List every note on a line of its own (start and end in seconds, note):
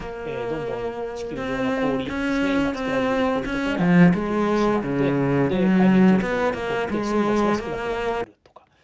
0.00 1.36 A#3
1.36 2.05 C4
2.08 2.74 C#4
2.74 3.43 C4
3.45 3.78 C#4
3.78 4.13 F3
4.13 4.82 G#3
4.83 5.51 C#3
5.51 6.20 F#3
6.21 6.53 B3
6.53 6.88 A#3
6.90 7.59 G#3
7.59 8.24 A#3